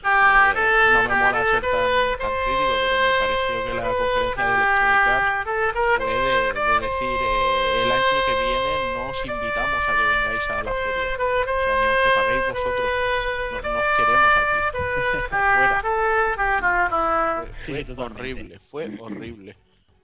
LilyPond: \new Staff \with { instrumentName = "oboe" } { \time 4/4 \tempo 4 = 110 g'4 a'4 g'8 a'8 b'4 | c''2. b'4 | g'2 a'8 ais'8 c''4 | d''8 c''2.~ c''8~ |
c''4 d''2~ d''8 c''8~ | c''8 b'8 c''2 b'4~ | b'4 d''2 b'4 | g'4 a'4 g'8 f'8 e'4 | }